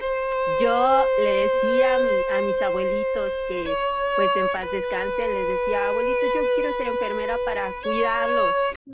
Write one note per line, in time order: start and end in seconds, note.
0.00 3.65 C5
3.65 4.57 C#5
4.61 7.83 B4
7.83 8.75 C#5